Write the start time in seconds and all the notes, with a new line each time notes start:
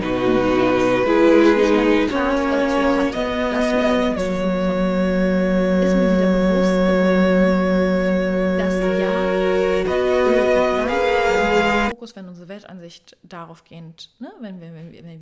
0.00 B2 D#4 F#4 B4
1.03 G#3 E4 G#4
1.57 D#4
2.09 A#3 C#4 F#4 C#5
3.12 B3 D#5
4.16 F#3 A#3 C#5
8.80 F#4 A#4
9.85 B3 B4 D#5
10.87 A#3 G#4 F5
11.38 G#3